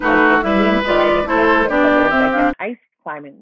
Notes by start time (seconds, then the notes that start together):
0.00 A3 D#4 F#4 B4
0.41 G3 E4 B4 E5
0.83 G#3 F4 D5
1.25 A3 E4 A4 C5
1.68 B3 D4 G4 D5
2.10 C4 E5
2.31 D4 F5